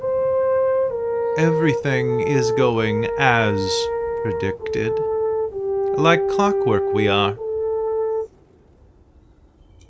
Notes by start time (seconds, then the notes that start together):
0.00 C5
0.90 A#4
1.83 A4
2.73 A#4
4.59 A4
5.51 G4
7.37 A4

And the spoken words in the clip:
Everything is going as predicted. Like clockwork, we are.